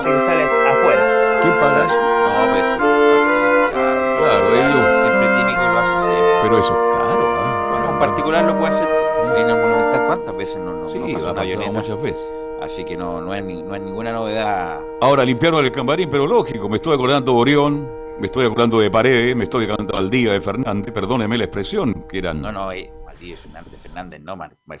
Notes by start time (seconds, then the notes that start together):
0.00 C4 G4 C5 E5
0.49 A#3
0.93 A3 A4 F5
1.38 F4
1.87 A#3 A#4 G5
2.34 C4 E4
2.78 D4 F4 A4 F5
3.26 B4
3.71 C4 G4 C5 E5
4.16 A#3
4.63 A3 C4 F5
5.11 G3
5.53 F3 F4 A#4
6.01 A4 D#5
6.45 A#3 A#4 D5
7.42 G#3
8.33 G3 D#4 D#5
8.80 D#3
9.26 A#3 F5
9.70 D4
10.16 D#3 D#4 G5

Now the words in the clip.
artificiales afuera. ¿Quién paga estadio. eso? No, pues eso parte de la hinchada. Un Claro, ellos- Siempre típico lo hacen siempre. Pero eso es caro, ¿ah? bueno, un particular lo puede hacer Ya. en el Monumental. ¿Cuántas veces no, no, Sí, no una avioneta? muchas veces. Así que no, no, es, no es ninguna novedad. Ahora limpiaron el camarín, pero lógico, me estoy acordando de Orión, me estoy acordando de Paredes, me estoy acordando de Valdía, de Fernández, perdóneme la expresión, que eran... No, no, eh, Valdivia y Fernández, Fernández no,